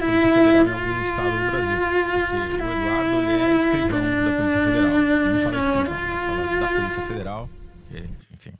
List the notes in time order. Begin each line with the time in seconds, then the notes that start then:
0.00 E4
0.65 F4
2.59 E4
3.91 D4
5.53 C#4
5.85 F4